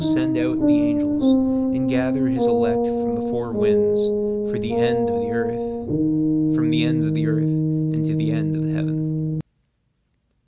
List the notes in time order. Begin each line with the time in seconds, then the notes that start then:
0.00 D#4
0.60 D4
1.20 C4
2.36 A#3
3.52 G#3
4.69 A#3
5.89 D#3